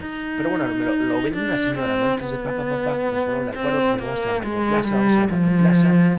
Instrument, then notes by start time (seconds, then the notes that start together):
cello
0.00 D#4
1.33 D4
1.75 C4
2.20 B3
3.55 C4
3.98 A#3
4.44 G#3
4.84 G3
5.29 F3